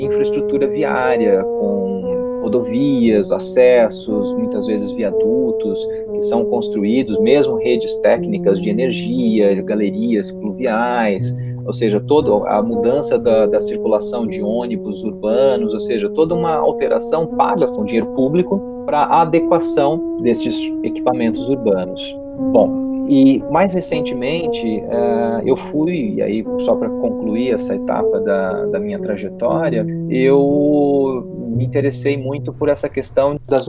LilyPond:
\new Staff \with { instrumentName = "tuba" } { \time 4/4 \tempo 4 = 59 gis4 ais4 b4 fis4 | b4 a4 gis4 a4 | f4 fis2 b,4 | b8 ais8 gis4 fis4 gis4 |
ais4 b2 e'4 | dis'4 cis'4 c'4 cis'8 b8 | ais8 gis8 fis4 b4. a8 | gis8 fis8 e4 fis4 b,4 | }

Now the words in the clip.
infraestrutura viária, com rodovias, acessos, muitas vezes viadutos, que são construídos, mesmo redes técnicas de energia, galerias pluviais, ou seja, toda a mudança da, da circulação de ônibus urbanos, ou seja, toda uma alteração paga com dinheiro público para a adequação desses equipamentos urbanos. Bom, e mais recentemente, uh, eu fui, e aí só para concluir essa etapa da, da minha trajetória, eu me interessei muito por essa questão das